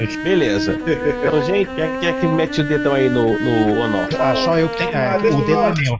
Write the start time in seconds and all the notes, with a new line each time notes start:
0.00 D#4
0.80 B3
1.66 C4
2.47 D4
3.28 D#4
3.70 D4
4.11 C4
4.53 A#3
4.92 G#3